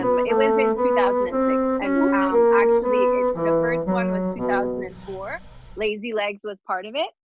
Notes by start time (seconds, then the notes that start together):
0.00 B3
0.27 A3
0.75 B3
1.31 C4
1.81 C#4
2.31 A#3
2.82 B3
3.34 E3
3.85 F#3
4.35 B2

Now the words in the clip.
And it was in 2006. And um, actually, it, the first one was 2004. Lazy Legs was part of it,